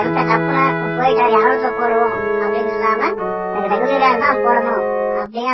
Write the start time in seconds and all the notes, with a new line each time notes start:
0.00 E3 E4 G#4 B4
1.04 A3 A4 C#5
2.15 G#3
3.17 F#3 F#4 D#5
3.68 A4 C#5
4.22 G#3 G#4 C5
4.74 F#4